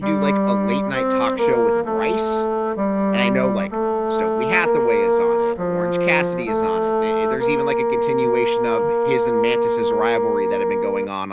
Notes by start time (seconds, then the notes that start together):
0.01 G3
0.92 C4
1.37 A#3
1.85 A3
2.76 G3
3.70 A3
4.62 A#3
5.57 F3
6.45 A3
7.38 A#3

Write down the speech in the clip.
do like a late night talk show with Bryce, and I know like Stokely Hathaway is on it, Orange Cassidy is on it. There's even like a continuation of his and Mantis's rivalry that had been going on